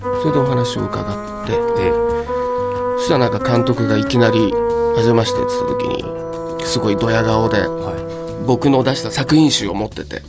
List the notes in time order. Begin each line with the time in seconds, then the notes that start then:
0.01 B3
0.75 G#3
1.49 A#3
2.25 B3
3.38 C4
3.74 C#4
4.13 B3
4.49 A#3
5.23 B3
6.00 E3